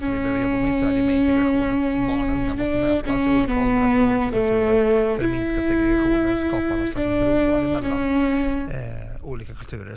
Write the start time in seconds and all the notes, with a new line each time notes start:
0.00 C#4
2.57 D4
3.06 C#4
3.47 B3
4.32 A3
5.21 E4
6.95 D4
7.82 C#4